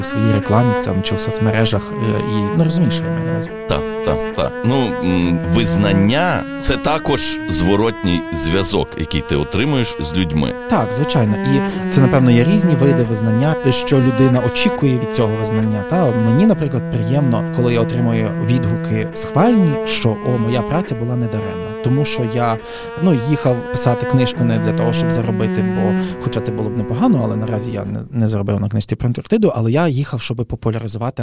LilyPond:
\new Staff \with { instrumentName = "cello" } { \time 4/4 \tempo 4 = 69 cis'8 b8 a4 gis4 e4 | a4 b4 e4 cis'4 | dis'4 e'4 ais2 | b4 g8 fis8 e4 b4 |
c'8 b8 a4 b4 e4~ | e2 a4 gis4 | a2 ais4 b4 | e4 fis4 b,2 | }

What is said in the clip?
у своїй рекламі там чи в соцмережах. Е, і ну розумієш, що я маю на увазі. Так, так, так. Ну, визнання це також зворотній зв'язок, який ти отримуєш з людьми. Так, звичайно, і це напевно є різні види визнання, що людина очікує від цього визнання. Та мені, наприклад, приємно, коли я отримую відгуки схвальні, що о, моя праця була недаремна, тому що я ну їхав писати книжку не для того, щоб заробити, бо, хоча це було б непогано, але наразі я не, не заробив на книжці про Антарктиду, але я їхав, щоб популяризувати